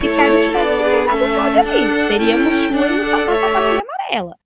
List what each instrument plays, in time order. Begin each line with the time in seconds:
0.00 cello A3, viola E4, violin A4 C#5
0.53 cello B3, viola D4, violin D5
0.83 violin G#4
1.07 cello A3, viola C#4, violin A4 E5
1.63 cello D4, viola D4, violin F#5
2.18 cello C#4, viola E4, violin G5
2.72 viola D4, cello D4, violin F#5
3.01 viola A4, violin D5
3.27 cello A3, violin C#5 E5
3.54 viola G4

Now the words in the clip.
Ricardo tivesse pegado um pódio ali. Teríamos Chua na sapatilha amarela.